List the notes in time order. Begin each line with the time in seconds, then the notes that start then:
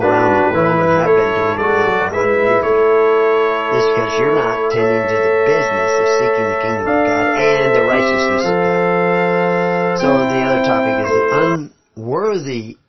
0.00 B3 D4 F#4 B4
0.51 E3 E4 B4
1.04 A3 A4 C#5
1.57 G#3 F#4 D5
1.84 F#3
2.09 G#3 E4 B4 E5
2.62 A3 A4 C#5
4.70 C#5 E5
4.76 A4
6.84 D4 D5 F5
7.36 A3 C5 E5
7.90 C4 G4
8.40 F3 A4 F5
9.99 C4 E4 G5
11.03 A3 C5